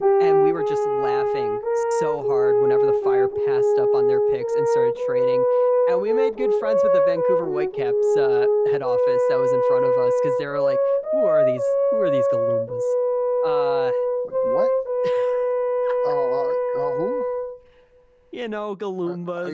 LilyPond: \new Staff \with { instrumentName = "horn" } { \time 4/4 \tempo 4 = 109 g'4 gis'2 ais'4 | gis'4. g'8 gis'2 | ais'4 b'2 a'8 gis'8 | cis''4 b'8 fis'8 gis'2 |
b'2. cis''4 | dis''4 cis''2 b'4~ | b'2 c''4 b'4~ | b'1 | }